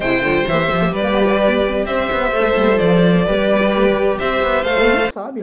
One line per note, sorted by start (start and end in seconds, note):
0.00 0.21 C3
0.00 0.24 E4
0.00 0.90 C5
0.00 0.47 G5
0.21 0.45 D3
0.21 0.47 F4
0.47 0.70 E3
0.47 2.35 G4
0.47 0.94 E5
0.72 0.92 F3
0.92 1.85 G3
0.92 1.85 B4
0.92 1.86 D5
1.85 2.08 C4
1.85 3.25 C5
1.85 2.78 E5
2.11 2.31 B3
2.31 2.54 A3
2.31 3.26 A4
2.56 2.79 G3
2.78 3.26 F3
2.78 4.18 D5
3.25 4.19 G3
3.25 4.65 G4
3.25 4.18 B4
4.19 4.43 C4
4.19 5.11 C5
4.19 4.64 E5
4.43 4.63 B3
4.63 5.10 A3
4.63 5.11 A4
4.63 5.10 F5